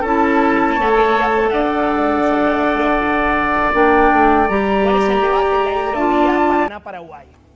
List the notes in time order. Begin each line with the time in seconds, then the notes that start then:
0.00 C#4 E4 A4 A5
0.74 A3 C#5
0.81 A4
1.49 D4 D5 F#5
3.72 A#3 D4 G5
4.12 A3
4.48 G3 G4 A#5
5.20 G4
5.94 D4 F4 A5